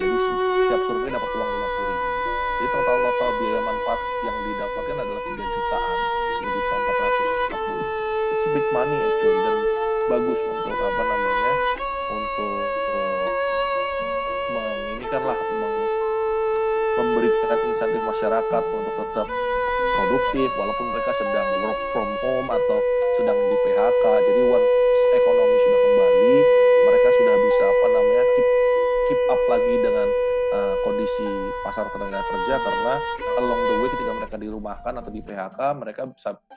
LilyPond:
\new Staff \with { instrumentName = "violin" } { \time 4/4 \tempo 4 = 56 fis'4 b'2.~ | b'4 ais'4 b'4 a'4~ | a'2 b'4 cis''4~ | cis''2 a'2~ |
a'2 b'4 cis''4~ | cis''4 b'2.~ | b'1~ | b'2 ais'4 b'4 | }